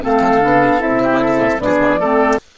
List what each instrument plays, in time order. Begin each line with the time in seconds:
0.00 bassoon A3, clarinet C4, oboe A4, flute F5
0.40 bassoon B3, clarinet D4
0.79 bassoon C4, clarinet E4, flute E5
1.03 oboe G4
1.20 oboe A4
1.59 bassoon B3, clarinet D4, oboe G#4, flute D5
1.99 bassoon A3, clarinet C4, oboe A4